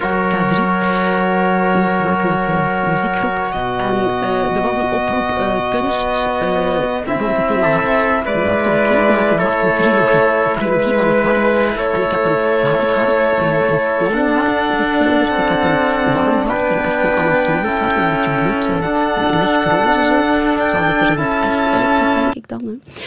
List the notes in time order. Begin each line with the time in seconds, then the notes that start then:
0.00 F#3 F#4 A#4 C#5
3.52 B2 B4 D#5
5.86 B3
7.05 C4 E4 E5
7.62 A4
8.25 G#3 B4 D5
9.38 A3 A4 C#5
10.59 G#3 B4
11.75 A3 A4 C#5
14.11 D4 F#5
15.29 C4
16.46 B3 B4 G5
17.63 C#4 E4 A4
18.81 D4 F#5
20.59 G5
21.16 C#4 E4 A5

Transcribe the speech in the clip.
K3 niets te maken met de muziekgroep. En uh, er was een oproep kunst rond het thema hart. En dacht ik, oké, okay, ik maak een hart, een trilogie. De trilogie van het hart. En ik heb een hard hart, een, een stenen hart geschilderd. Ik heb een warm hart, een echt een anatomisch hart, met een beetje bloed, uh, licht roze zo. Zoals het er in het echt uitziet, denk ik dan.